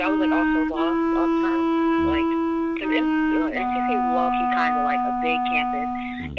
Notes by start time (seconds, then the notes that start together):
0.00 D#4
0.73 E4
2.80 D#4
3.51 B3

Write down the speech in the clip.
I was like also lost all the time. Mm. Like, because uh, MCC is low key kind of like a big campus, mm.